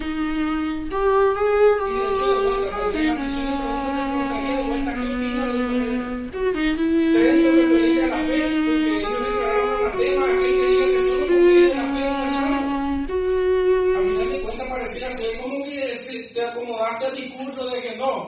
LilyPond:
\new Staff \with { instrumentName = "viola" } { \time 4/4 \tempo 4 = 133 dis'2 g'4 gis'4 | g'2 gis'8 dis'8 cis'4~ | cis'2. b4~ | b2 fis'8 dis'8 e'4~ |
e'2 dis'2 | gis'2 fis'2~ | fis'4 f'4 cis'2~ | cis'4 fis'2. | }